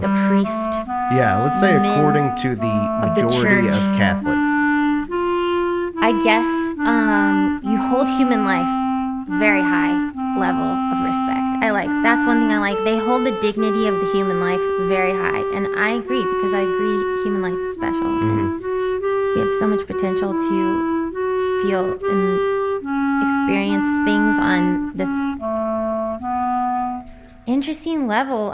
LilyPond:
\new Staff \with { instrumentName = "clarinet" } { \time 4/4 \tempo 4 = 71 g8 a8 b2 a4 | g4 d'4 f'4 e'4 | d'4 c'2 d'4 | c'2 d'4 a'4 |
g'2. fis'4~ | fis'4 e'4 fis'8 g'4 fis'8 | e'4 fis'4 g'4 cis'4 | d'4. cis'8 a4 b4 | }